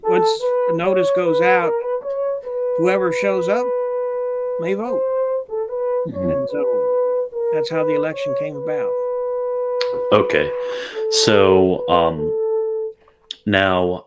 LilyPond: \new Staff \with { instrumentName = "horn" } { \time 4/4 \tempo 4 = 148 a'4 b'4 cis''4 b'4 | ais'8 b'8 cis''4 b'2~ | b'1 | c''4. a'8 b'4 cis''4 |
b'2 ais'4 b'4 | cis''4 b'2.~ | b'2. a'4~ | a'4 b'4 a'2 | }